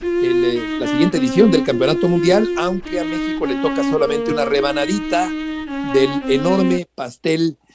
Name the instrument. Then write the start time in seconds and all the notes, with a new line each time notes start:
viola
0.02 F4
0.55 D#4
0.82 D4
1.11 C4
1.67 F4
2.85 D#4
3.41 C#4
3.96 A#3
4.54 D#4
5.67 C#4
6.21 C4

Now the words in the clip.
eh, la siguiente edición del Campeonato Mundial, aunque a México le toca solamente una rebanadita del enorme pastel